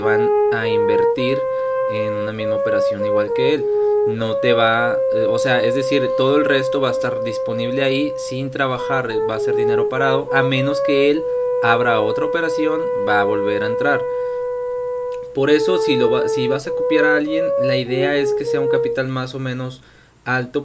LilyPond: \new Staff \with { instrumentName = "horn" } { \time 4/4 \tempo 4 = 101 gis'4 ais'4 c''2 | cis''4 c''8 ais'8 gis'4 cis''4 | c''1~ | c''2~ c''8. b'8 a'8 gis'16~ |
gis'8. ais'8 b'8 cis''4 b'4~ b'16~ | b'1~ | b'2 a'2 | b'4 cis''4 fis'8 gis'8 ais'4 | }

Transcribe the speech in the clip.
van a invertir en una misma operación igual que él no te va, eh, o sea, es decir, todo el resto va a estar disponible ahí sin trabajar, va a ser dinero parado, a menos que él abra otra operación, va a volver a entrar. Por eso, si, lo si vas a copiar a alguien, la idea es que sea un capital más o menos alto